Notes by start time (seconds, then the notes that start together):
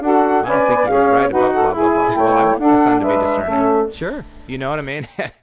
0.00 D4 F#4 A4 F#5
0.43 C#4 B4 D5 G#5
0.66 B3
0.85 C#4 G#4 C#5 F5
1.29 D#4 F#4 B4 F#5
1.52 A4
1.71 E4 G#4 G#5
2.14 A3 C#5 G5
2.58 D4 A4 F#5
3.01 G#3 B4 E5
3.45 A3 C#4 A4